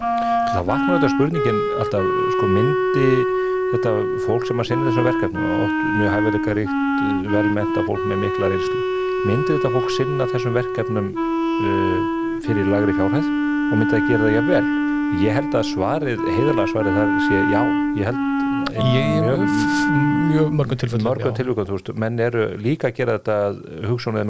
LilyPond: \new Staff \with { instrumentName = "clarinet" } { \time 4/4 \tempo 4 = 93 ais4 cis'4 gis'4 fis'4~ | fis'2.~ fis'16 e'8.~ | e'16 dis'2 cis'4 dis'8 e'16~ | e'16 fis'2.~ fis'8.~ |
fis'4~ fis'16 e'2 d'8.~ | d'1~ | d'4 e'4 d'2 | cis'4 a4 d'2 | }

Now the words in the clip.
Það vaknar þetta spurningin alltaf sko myndi þetta fólk sem að sinna þessum verkefnu og mjög hæfileika ríkt velmenta fólk með mikla reynslu myndi þetta fólk sinna þessum verkefnum uh, fyrir lagri fjárhæð? Og myndi það gera það jafnvel ég held að svarið, heiðalega svarið þar sé já, ég held ég, mjög, mjög mörgum tilfellum mörgum tilvíkum, þú veist, menn eru líka að gera þetta hugsunum eða